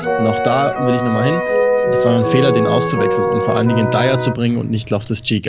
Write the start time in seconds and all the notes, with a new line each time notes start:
0.00 A#3 F#4 C#5 F#5
0.75 B3 B4 D#5
1.46 G#3 B3
1.83 F#3 F#4
2.21 E3 G#4 C#5
2.92 F#3 A#3 F#4
3.63 B2 D#4 B4